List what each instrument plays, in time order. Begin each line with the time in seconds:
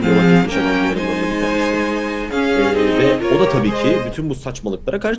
0.00 cello F3, viola C4, violin G#4 F5
0.45 cello A#3, viola C#4, violin A#4 G5
0.93 cello G#3, viola D#4, violin C5 G#5
2.28 cello C#4, viola C#4, violin G#4 F5
2.73 cello C4, viola D#4, violin D#5
3.19 cello A#3, viola F4, violin A#4 C#5
3.43 viola G4
3.64 cello G#3, viola G#4, violin C5 D#5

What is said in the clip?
inovatif iş adamlarından da bir tanesi. Ee, ve o da tabii ki bütün bu saçmalıklara karşı